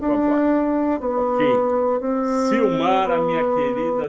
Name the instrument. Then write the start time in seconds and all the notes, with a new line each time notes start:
bassoon
0.00 D4
1.00 B3
2.00 C4
3.03 B3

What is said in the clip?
para vale, ok? Silmar, a minha querida,